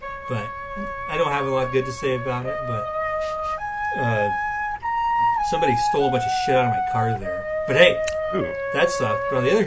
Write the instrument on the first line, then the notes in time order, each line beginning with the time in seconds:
flute
0.01 C#5
2.43 D#5
3.57 G#5
4.82 A#5
5.37 G#5
5.98 F#5
7.21 D#5
8.39 C#5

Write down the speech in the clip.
but I don't have a lot good to say about it. But uh, somebody stole a bunch of shit out of my car there. But hey, Ooh, that sucked. But on the other